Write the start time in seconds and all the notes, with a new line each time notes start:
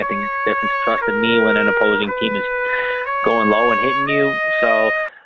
0.00 C#5
1.01 A#4
2.07 B4
3.05 C#5
4.06 D#5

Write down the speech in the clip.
I think it's different to trust a knee when an opposing team is going low and hitting you. So